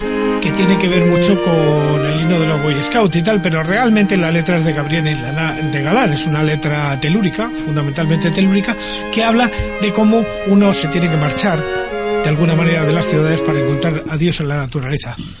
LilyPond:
<<
  \new Staff \with { instrumentName = "violin" } { \time 4/4 \tempo 4 = 136 gis'4 ais'4 c''4 d''4 | dis''4 f''2 g''4~ | g''1~ | g''1~ |
g''2 ais''4 gis''4~ | gis''2 dis''2 | f''2 fis''4 f''4 | dis''2 cis''2 | }
  \new Staff \with { instrumentName = "violin" } { \time 4/4 dis'2 gis'8 c''8 ais'8 gis'8 | g'4 c''4 ais'2~ | ais'1~ | ais'1~ |
ais'2. c''4~ | c''1 | cis''1~ | cis''4 c''4 gis'2 | }
  \new Staff \with { instrumentName = "viola" } { \time 4/4 c'4 ais4 f'2 | dis'2 d'4 dis'4~ | dis'1~ | dis'1~ |
dis'1~ | dis'2 gis'2~ | gis'2 fis'4 gis'4 | ais'4 gis'8 fis'8 e'2 | }
  \new Staff \with { instrumentName = "cello" } { \time 4/4 gis4 g4 f4 ais4 | c'8 ais8 gis4 ais4 dis4~ | dis1~ | dis1 |
dis'2 g4 gis4~ | gis1 | cis'4 c'4 ais4 gis4 | fis4 gis4 cis2 | }
>>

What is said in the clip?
que tiene que ver mucho con el himno de los Boy Scouts y tal, pero realmente la letra es de Gabriel de Galán, es una letra telúrica, fundamentalmente telúrica, que habla de cómo uno se tiene que marchar de alguna manera de las ciudades para encontrar a Dios en la naturaleza.